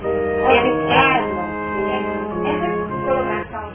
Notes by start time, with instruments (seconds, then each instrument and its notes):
0.00 tuba G3, trombone A#3, horn D#4, trumpet D#5
0.55 tuba D#3, trumpet C#5
1.11 tuba G#3, trombone G#3, trumpet C5
1.73 tuba G3
2.30 tuba F3, horn G#4, trumpet C#5
2.88 tuba C#3, horn F4, trumpet C5